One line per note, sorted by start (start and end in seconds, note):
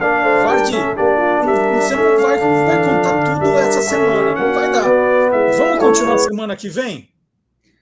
0.00 0.22 A#3
0.00 0.72 D4
0.00 0.23 D5
0.00 0.47 F5
0.22 0.46 A3
0.22 0.47 C5
0.47 0.70 G3
0.47 0.71 A#4
0.47 0.71 G5
0.70 0.95 A3
0.70 0.95 C#4
0.70 0.95 A4
0.70 0.96 E5
0.95 1.44 A#3
0.95 1.92 D4
0.95 1.17 G4
0.95 1.44 D5
1.17 1.41 F4
1.43 1.92 G3
1.43 1.91 A#4
1.43 2.18 E5
1.93 2.41 A3
1.93 2.39 C#4
1.93 3.38 A4
2.18 3.39 F5
2.39 2.64 D3
2.39 3.85 D4
2.64 2.89 E3
2.89 3.11 F3
3.11 3.35 D3
3.39 3.88 G3
3.39 3.88 A#4
3.39 4.35 E5
3.88 4.37 A3
3.88 4.81 C#4
3.88 4.09 A4
4.09 4.33 G4
4.35 4.84 A#3
4.35 5.31 F#4
4.35 4.82 F#5
4.81 5.78 B3
4.81 5.32 B3
4.81 5.30 D5
5.31 5.79 G#3
5.31 6.27 E4
5.31 5.80 E5
5.78 6.03 A3
5.78 6.28 C#5
6.05 6.29 G#3
6.05 6.29 B3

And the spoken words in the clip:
Vardi, não, você não vai, vai contar tudo essa semana, não vai dar. Vamos não. continuar semana que vem?